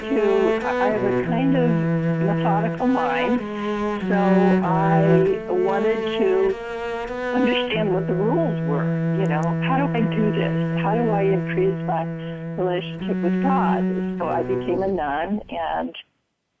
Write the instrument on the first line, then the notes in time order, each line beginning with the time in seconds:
cello
0.00 A3
0.61 B3
0.92 B2
1.24 E3
2.78 B3
3.39 G#3
4.01 F#3
4.63 E3
5.27 A3
6.50 A#3
7.08 B3
7.73 E3
13.00 F#3
14.21 B2